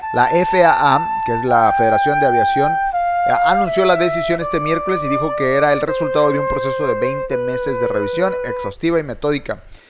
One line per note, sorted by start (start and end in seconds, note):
0.00 1.46 A5
1.46 2.92 G5
2.92 3.65 F5
3.65 4.38 E5
4.39 5.85 D5
5.86 7.28 C5
7.28 8.75 B4